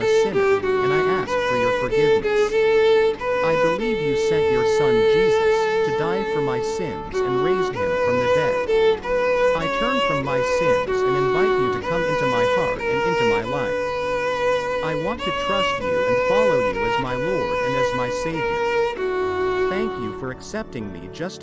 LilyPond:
\new Staff \with { instrumentName = "violin" } { \time 4/4 \tempo 4 = 95 a'8 g'8 fis'4 b'4 a'8 gis'8 | a'4 b'4 a'2~ | a'2.~ a'16 fis'8.~ | fis'16 b'4. a'8 b'4 cis''8.~ |
cis''16 b'4 fis'4. b'4~ b'16~ | b'16 ais'4 b'2~ b'8. | cis''4 b'4. ais'8 b'4~ | b'4 ais'4 fis'2 | }